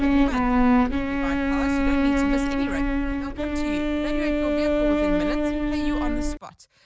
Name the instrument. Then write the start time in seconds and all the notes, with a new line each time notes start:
viola
0.00 C#4
0.31 B3
0.91 C#4
3.36 D4